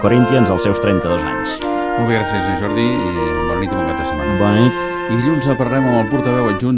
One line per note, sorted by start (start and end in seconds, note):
0.00 0.52 A3
0.00 1.05 F4
0.00 0.52 C5
0.00 0.56 F5
0.52 1.03 A#3
0.52 1.05 A#4
0.52 1.07 D5
1.03 1.55 C4
1.03 1.57 D#4
1.03 1.58 A4
1.03 1.46 C5
1.46 1.59 D#5
1.57 2.08 D4
1.57 2.09 F4
1.57 3.13 A#4
1.57 2.08 F5
2.08 2.60 D#4
2.08 2.60 G5
2.61 3.15 D4
2.61 3.63 F4
2.61 3.65 A#5
3.14 3.66 A#3
3.14 3.65 D5
3.63 4.15 C4
3.63 4.15 E4
3.63 5.59 C5
3.63 4.16 G5
4.15 5.57 F3
4.15 5.60 F4
4.15 6.61 A5
5.57 6.07 C#4
5.57 6.11 A4
5.57 5.85 A4
5.85 6.10 E4
6.07 6.58 D4
6.07 6.61 F#4
6.07 6.61 D5